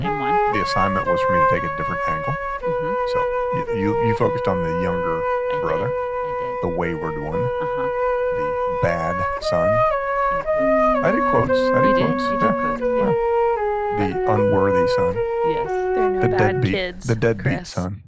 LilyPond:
\new Staff \with { instrumentName = "flute" } { \time 4/4 \tempo 4 = 115 gis'4 cis''4 c''4 cis''4~ | cis''4 b'2 ais'4 | b'1~ | b'4 ais'4 b'2~ |
b'4 cis''4 dis''4 cis''4 | dis''4 cis''4 c''4 cis''4~ | cis''8 b'8 ais'4 gis'4 fis'8 b'8~ | b'4 ais'4 fis'2 | }